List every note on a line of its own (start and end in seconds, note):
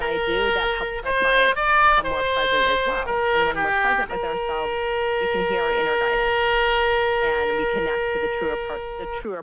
0.00 1.02 A#4
1.05 1.55 C5
1.55 2.03 D5
2.03 3.06 C5
3.06 3.55 A#4
3.55 4.06 G4
4.08 9.21 A#4